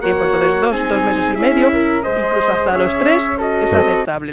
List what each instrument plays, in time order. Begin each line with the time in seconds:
0.00 bassoon A#3, viola F#4, flute C#5, trumpet F#5
0.70 bassoon C4, viola D#4, flute G#4, trumpet G#5
1.35 bassoon C#4, viola E4, trumpet E5
1.72 flute A#4
2.02 bassoon G#3, viola G#4, flute C5, trumpet D#5
2.70 bassoon C#4, flute C#5, trumpet E5
3.37 viola F#4, flute A4, trumpet D#5
3.72 bassoon C4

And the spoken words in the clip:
tiempo. Entonces, dos, dos meses y medio, incluso hasta los tres, es Sí. aceptable.